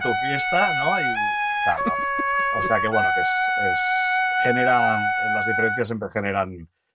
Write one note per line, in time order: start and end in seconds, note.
0.00 1.15 F#5
1.15 1.73 G#5
1.76 2.92 C#5
2.92 5.83 F#5